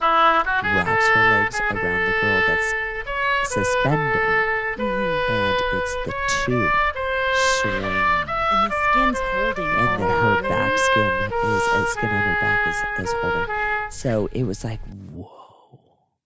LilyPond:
\new Staff \with { instrumentName = "oboe" } { \time 4/4 \tempo 4 = 138 e'4 fis'8 gis'8 a'4. gis'8 | a'2. cis''4 | b'4 a'2 b'4~ | b'2 cis''4 d''4 |
c''2 d''4 e''4 | d''4 c''4 d''4 ais'4 | c''2 ais'4. gis'8~ | gis'2 ais'4 gis'4 | }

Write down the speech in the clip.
wraps her legs around the girl that's suspending hmm and it's the two swinging. And the skin's holding and all the, that her weight. back skin is uh, skin on her back is is holding. So it was like whoa.